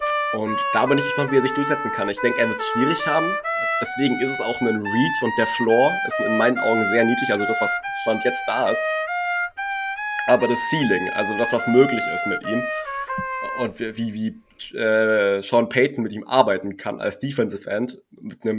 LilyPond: \new Staff \with { instrumentName = "trumpet" } { \time 4/4 \tempo 4 = 140 d''4 cis''4 b'4 a'4~ | a'4 b'4 a'4 d''4 | e''4 fis''2~ fis''16 a''8.~ | a''16 ais''4 g''4 dis''4 f''8.~ |
f''16 g''4 f''4 g''4.~ g''16~ | g''16 dis''4 f''4 g''4 gis''8.~ | gis''16 ais''4 gis''4.~ gis''16 f''4~ | f''4 dis''4 cis''8 c''4. | }